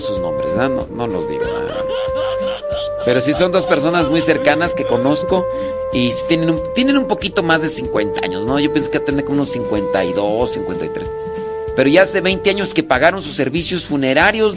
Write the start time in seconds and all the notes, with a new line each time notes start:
0.00 C5
0.88 A#4
1.72 C5
2.61 D5
3.44 C5
7.31 A#4
7.74 A4
9.46 B4
10.30 A4